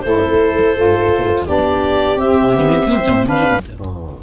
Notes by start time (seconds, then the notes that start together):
0.00 A3 E4 C5
0.06 A4
0.75 F4
1.46 B3 D4 G4 D5
2.16 C4 E5
2.53 B3
2.91 C4 C5
3.24 D4 B4 F5